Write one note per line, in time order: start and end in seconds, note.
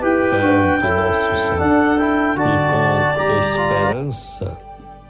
0.00 0.40 E4
0.00 0.40 G4
0.00 0.79 B4
0.00 1.59 G5
0.40 0.79 D4
0.40 0.80 F#4
0.79 1.58 C#4
0.79 1.58 E4
0.79 2.39 A4
1.58 1.97 D4
1.58 2.35 D4
1.58 1.98 F#5
1.98 2.36 E4
1.98 2.37 G5
2.35 3.14 D3
2.35 3.15 F#4
2.35 3.93 D5
2.35 3.16 A5
3.16 3.93 G3
3.16 3.56 G4
3.16 3.93 A#5
3.57 3.93 F4